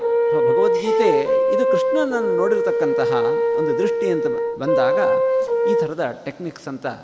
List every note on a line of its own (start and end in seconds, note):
0.00 0.84 A#4
0.84 1.24 A4
1.24 2.09 C5
2.10 4.64 A#4
4.64 5.47 C5
5.47 5.90 A#4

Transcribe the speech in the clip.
ಭಗವದ್ಗೀತೆ, ಇದು ಕೃಷ್ಣನನ್ನು ನೋಡಿರತಕ್ಕಂತಹ ಒಂದು ದೃಷ್ಟಿ ಅಂತ ಬಂದಾಗ ಈ ಥರದ ಟೆಕ್ನಿಕ್ಸ್ ಅಂತ